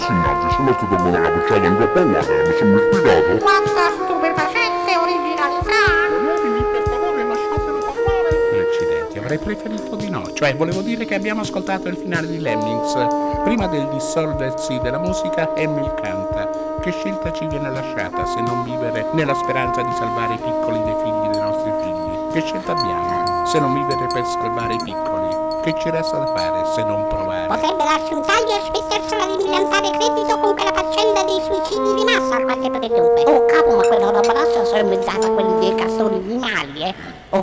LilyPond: \new Staff \with { instrumentName = "trombone" } { \time 4/4 \tempo 4 = 53 f'4 gis'4 ais'4 gis'8 fis'8 | f'4 gis'2 ais'4 | dis'2. d'4 | dis'1 |
f'8 dis'8 f'4 dis'2 | f'2 dis'2~ | dis'2 d'4 dis'4 | c'4 ais2 a4 | }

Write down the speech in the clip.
innanzi, se no ti tolgono la cappucciata in troppo guarda, mi sono spiegato? Quanta stupefacente originalità! Uomini, per favore lasciatelo parlare. Accidenti, avrei preferito di no. Cioè, volevo dire che abbiamo ascoltato il finale di Lemmings. Prima del dissolversi della musica, Emil canta. Che scelta ci viene lasciata se non vivere nella speranza di salvare i piccoli dei figli dei nostri figli? Che scelta abbiamo se non vivere per salvare i piccoli? Che ci resta da fare se non provare? Potrebbe darci un taglio e smettersela di millantare credito con quella faccenda dei suicidi di massa al quanto per dunque. Oh capo, ma quella roba là sono inventata quelli dei cartoni animali, eh? O